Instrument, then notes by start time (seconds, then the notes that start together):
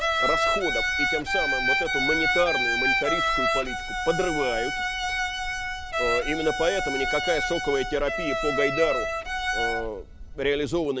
violin
0.00 E5
0.60 F#5
1.25 G5
1.85 F#5
2.45 G5
3.04 E5
3.65 F#5
5.92 E5
6.21 F#5
8.07 E5
9.25 F#5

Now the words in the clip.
расходов, и тем самым вот эту монетарную, монетаристскую политику подрывают. Именно поэтому никакая шоковая терапия по Гайдару реализована